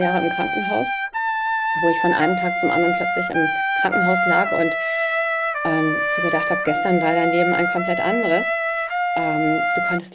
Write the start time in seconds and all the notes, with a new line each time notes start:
0.00 G5
1.13 A5
2.20 F5
3.33 G5
3.91 F5
4.44 E5
5.54 D5
6.66 F5
7.77 E5
8.89 F5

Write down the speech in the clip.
Jahre im Krankenhaus, wo ich von einem Tag zum anderen plötzlich im Krankenhaus lag und ähm, so gedacht habe, gestern war dein Leben ein komplett anderes ähm, du konntest